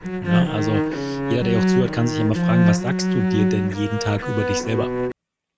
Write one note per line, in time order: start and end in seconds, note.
0.03 0.25 F#3
0.25 0.45 F3
0.45 0.91 D#3
0.95 1.40 C#3
1.40 1.86 F#3
1.86 2.33 D#3
2.34 2.78 F3
2.78 3.71 F#3
3.73 4.19 A#3
4.21 4.63 B3
4.63 5.10 B2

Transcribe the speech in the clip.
Ja, also jeder, der auch zuhört, kann sich immer fragen, was sagst du dir denn jeden Tag über dich selber?